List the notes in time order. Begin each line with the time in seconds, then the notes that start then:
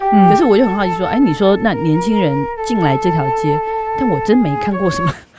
0.00 G4
0.40 A4
1.71 A#4
2.57 A4
4.27 G#4
4.72 C#5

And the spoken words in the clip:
嗯，可是我就很好奇说，哎，你说那年轻人进来这条街，但我真没看过什么